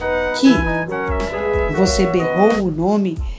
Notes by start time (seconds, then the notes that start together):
0.00 B3 D#4 B4 F#5
0.44 E3 E4 G#5
0.65 D#4
0.86 F#3 C#4 A#4 F#5
1.10 E5
1.30 G#3 G#4 B4
1.72 A#3 F#4 C#5
2.18 B3 B4 D#5
2.43 A4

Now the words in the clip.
que você berrou o nome